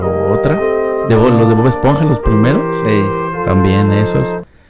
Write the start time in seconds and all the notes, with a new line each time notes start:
0.00 G3 A#3 G4 D#5
0.57 A3 C4
1.10 A#3 D4 F4 D5
1.68 A#4
2.22 E3 G4 C5
3.32 F3 F4 A4
3.86 D#4